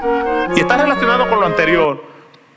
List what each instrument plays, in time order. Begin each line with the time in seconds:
0.00 bassoon A#3, clarinet C#4, oboe A#4, flute F#5
0.25 clarinet D#4, oboe C5
0.45 bassoon F3, clarinet F4, oboe C#5, flute G#5
0.69 clarinet C#4
0.94 bassoon F#3, clarinet A#4, flute D#5
1.39 bassoon G#3, clarinet G#4, oboe C5
1.66 clarinet F#4